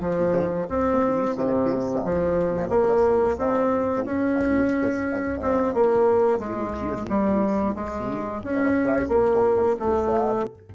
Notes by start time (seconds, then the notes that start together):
0.00 F3
0.69 C4
1.35 C3
2.04 F3
2.69 A#3
3.37 C4
4.04 C#4
5.41 C4
5.74 A#3
6.38 G#3
7.08 G3
7.75 G#3
8.43 C#4
9.08 A#3
9.79 A3